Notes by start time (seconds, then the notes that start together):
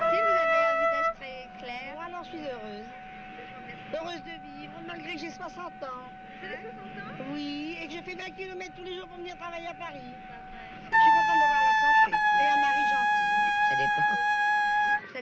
0.00 E5
1.13 F#5
10.92 A5
12.11 G#5